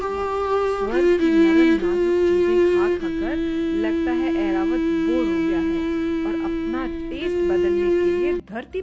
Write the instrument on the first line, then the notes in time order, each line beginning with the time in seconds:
viola
0.00 G4
0.92 F4
1.19 E4
1.79 F4
3.00 E4
7.21 F4